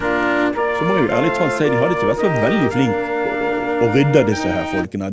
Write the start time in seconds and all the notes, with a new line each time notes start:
0.00 A#2 D4 F4 A#4
0.52 A#3 F4 A#4 D5
1.08 A3 C5 F5
1.63 A#3 A#4 D5
2.15 D#3 G4 D#5
2.70 A#3 D4 F5
4.31 D#4 G5